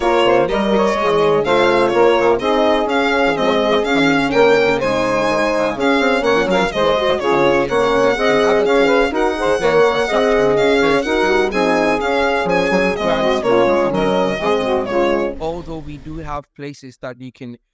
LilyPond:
<<
  \new Staff \with { instrumentName = "violin" } { \time 4/4 \tempo 4 = 125 cis''4 dis''2 f''4 | cis''4 dis''4 f''4 dis''4 | f''4 g''4 gis''2 | f''4 fis''8 f''8 dis''4 cis''4 |
fis''2 f''4 fis''4~ | fis''2 f''4 fis''4 | gis''4 f''4 gis''4 dis''4 | cis''4 dis''2 cis''4 | }
  \new Staff \with { instrumentName = "saxophone" } { \time 4/4 ais'8 c''8 ais'8 cis''4. c''4 | ais'4 gis'2.~ | gis'4 ais'4 c''2 | gis'4 cis''8 ais'8 c''4 gis'4 |
cis''4 dis''4 cis''8 b'8 ais'8 c''8 | cis''4 dis''4. cis''8 ais'4 | gis'2.~ gis'8 fis'8 | f'4 ais'4 gis'8 fis'8 f'4 | }
  \new Staff \with { instrumentName = "horn" } { \time 4/4 f'4 ais'4 gis'4 f'4~ | f'4 dis'4 cis'4 gis4 | cis'2 dis'2 | cis'2 gis'8 fis'8 f'4 |
cis'4 gis'2 fis'8 gis'8 | ais'4 gis'2 fis'4 | dis'4 cis'2 c'4 | cis'2 c'4 gis4 | }
  \new Staff \with { instrumentName = "bassoon" } { \time 4/4 ais4 g4 gis4 a4 | ais4 c'4 cis'4 c'4 | cis'4 ais4 gis2 | cis'8 c'8 ais8 fis8 gis4 cis4 |
ais4 c'4 cis'4 dis'4 | ais4 c'4 cis'4 dis'4 | c'4 cis'4 f8 fis8 gis4 | ais8 gis8 fis4 gis4 cis4 | }
>>